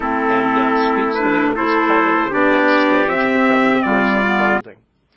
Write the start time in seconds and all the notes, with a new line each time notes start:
0.00 A3 C4 E4 A4
1.13 D4 B4
1.54 E4 A4 C5
2.29 B3 D4 G4 D5
3.06 C4 E5
3.82 G3 F4 D5
4.25 B3